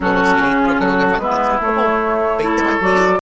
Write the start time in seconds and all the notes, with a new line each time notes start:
0.00 F#3 C#4 F#4 A4
0.40 C#3 G#4
0.61 F4
0.79 F#3 F#4 A4
1.17 G#3 B3 E4 B4
1.60 A3 C#5
2.42 E4 A4
2.58 G#3
2.80 F#3 F#4 D5